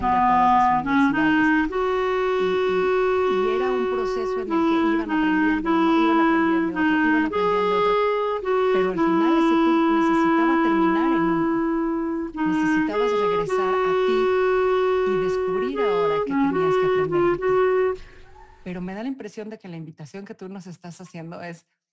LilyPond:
\new Staff \with { instrumentName = "clarinet" } { \time 4/4 \tempo 4 = 107 b4. cis'8 dis'4 fis'4~ | fis'1 | e'4 dis'4 e'2 | dis'4 gis'2 fis'4 |
e'1~ | e'2 dis'4 gis'4 | fis'1 | gis'4 cis'8 fis'4 f'8 fis'4 | }